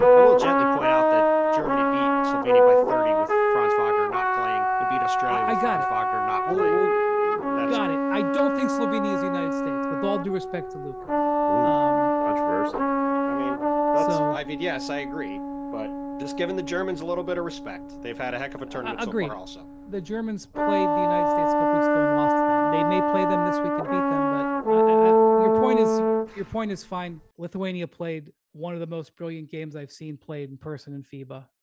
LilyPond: \new Staff \with { instrumentName = "trombone" } { \time 4/4 \tempo 4 = 73 b8 cis'8 dis'4 cis'4 b8 dis'8 | gis'4 fis'2. | gis'4 cis'2.~ | cis'8 fis'4 d'2 cis'8~ |
cis'8 d'4 cis'2~ cis'8~ | cis'1~ | cis'4 d'2.~ | d'4 cis'4 a2 | }